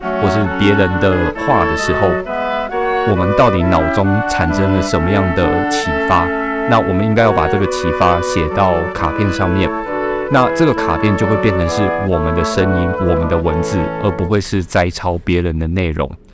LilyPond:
<<
  \new Staff \with { instrumentName = "flute" } { \time 4/4 \tempo 4 = 134 fis'4 a'4. b'8 cis''4 | dis''4 e''4 fis''4 d''4 | e''4 fis''4 e''2 | fis''4 e''2. |
fis''4 d''2.~ | d''4 cis''4 b'2 | cis''4 d''2 cis''4 | b'2 a'2 | }
  \new Staff \with { instrumentName = "oboe" } { \time 4/4 cis'4 fis'4. gis'8 a'4~ | a'4 b'4 cis''4 b'4 | a'8 g'8 fis'4 b'4 a'4~ | a'1 |
cis''4 b'2 a'4 | b'4. a'4. gis'4 | a'2 gis'4 e'4 | fis'4 e'8 d'8 cis'2 | }
  \new Staff \with { instrumentName = "clarinet" } { \time 4/4 a4 cis'4 d'4 e'4 | fis'4 b4 fis'2 | e'4 d'2 cis'4 | d'4 cis'2. |
fis'1 | e'2 fis'4 e'4~ | e'4 fis'4 b4 a4~ | a4 gis4 e2 | }
  \new Staff \with { instrumentName = "bassoon" } { \time 4/4 fis2 d4 a4 | gis8 fis8 gis4 ais4 b4 | cis'4 d'4 g4 a4 | d4 a2. |
ais4 b2 fis4 | gis4 a4 d4 e4 | a8 gis8 fis4 e4 a4 | d4 e4 a,2 | }
>>